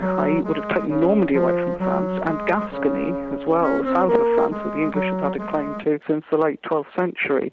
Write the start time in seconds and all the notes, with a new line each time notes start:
0.00 F#3
0.43 G#3
0.87 C#3
1.33 F3
1.78 F#3
2.24 G#3
2.70 C#3
3.60 C#4
3.83 C4
4.06 A#3
4.49 G#3
4.93 F#3
5.37 G#3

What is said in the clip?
i.e., would have taken Normandy away from France and Gascony as well, the south of France that the English had had a claim to since the late 12th century.